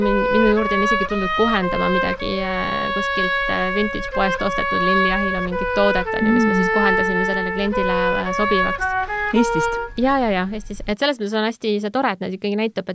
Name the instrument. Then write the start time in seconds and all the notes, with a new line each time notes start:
oboe
0.00 B4
0.55 C#5
1.09 D#5
1.61 C5
2.18 C#5
4.12 C5
4.37 C#5
5.51 B4
6.05 A4
7.71 B4
8.24 C#5
8.78 F#4
9.07 G#4
9.34 A#4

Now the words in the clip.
min, minu juurde on isegi tuldud kohendama midagi eh, kuskilt vintage poest ostetud Lilli Ahila mingit toodet on ju, mis me siis mm. kohendasime sellele kliendile sobivaks. Eestist? ja, ja, ja Eestis, et selles mõttes on hästi see tore, et need ikkagi näitab,